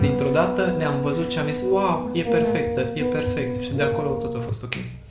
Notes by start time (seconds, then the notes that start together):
0.00 B3
2.24 A#3
2.99 B3
3.77 A#3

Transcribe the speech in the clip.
Dintr-o dată ne-am văzut și am zis, wow, e da. perfectă, da. e perfect. Și de acolo tot a fost ok.